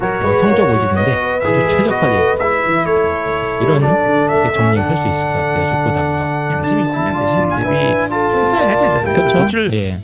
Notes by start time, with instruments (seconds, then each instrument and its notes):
0.00 tuba F#3, trombone F#4, horn A#4, trumpet C#5
0.21 tuba G#3, horn B4
0.45 tuba A#3, horn C#5
0.73 tuba F#3
0.95 tuba B3, trumpet D#5
1.21 horn B4
1.39 tuba E3, trombone G#4, trumpet E5
1.65 tuba G#3
1.89 tuba B3, trombone F#4, trumpet D#5
2.15 tuba A3
2.37 tuba G#3, trombone E4, trumpet E5
2.65 tuba E3
2.85 tuba A3, horn A4, trumpet C#5
3.60 tuba G3
3.81 tuba F#3, trombone D4, trumpet D5
4.06 tuba D3
4.28 tuba A3, trumpet E5
4.53 trombone C#4
4.75 tuba D3, trombone D4, trumpet F#5
6.63 tuba D4, trumpet A5
6.92 trombone E4
7.13 trombone F4, horn D5
7.49 trumpet G#5
7.63 trombone E4, horn B4
8.10 trombone F4, horn A4, trumpet A5
8.32 tuba C4
8.57 tuba A#3, horn D5
9.02 trombone E4, horn G4, trumpet G5